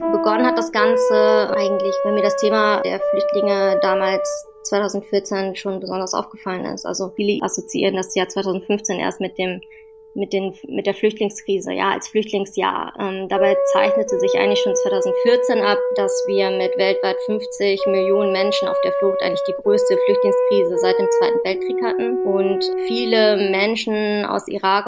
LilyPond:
\new Staff \with { instrumentName = "horn" } { \time 4/4 \tempo 4 = 81 e'4 b'4 cis''2 | d''2 a'2~ | a'1~ | a'1~ |
a'2 cis''4 b'4~ | b'1 | cis''2~ cis''8 b'4. | ais'4 fis'2. | }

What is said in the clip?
begonnen hat das Ganze eigentlich, weil mir das Thema der Flüchtlinge damals 2014 schon besonders aufgefallen ist. Also viele assoziieren das Jahr 2015 erst mit dem mit, den, mit der Flüchtlingskrise, ja, als Flüchtlingsjahr. Ähm, dabei zeichnete sich eigentlich schon 2014 ab, dass wir mit weltweit 50 Millionen Menschen auf der Flucht eigentlich die größte Flüchtlingskrise seit dem Zweiten Weltkrieg hatten. Und viele Menschen aus Irak,